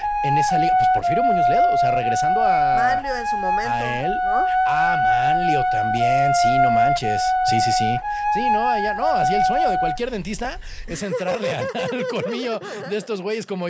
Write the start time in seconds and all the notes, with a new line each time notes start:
0.00 G#5
0.49 F#5
1.00 F5
2.00 F#5
3.02 G#5
4.00 F#5
5.98 F5
7.00 F#5
8.00 G#5
8.98 F#5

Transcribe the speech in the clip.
en esa liga? Pues Porfirio Muñoz Ledo. O sea, regresando a. Manlio en su momento, a él. ¿no? Ah, Manlio también. Sí, no manches. Sí, sí, sí. Sí, no, allá no. Así el sueño de cualquier dentista es entrarle al, al colmillo de estos güeyes como